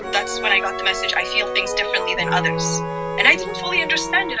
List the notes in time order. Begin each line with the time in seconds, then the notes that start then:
0.00 A#3 F#4 C#5 F#5
0.58 E5
1.11 B3 D#5
1.65 G#4 B4
1.91 A4
2.18 E3 G#4 C#5
3.27 F#3 F#4 A#4
3.85 E4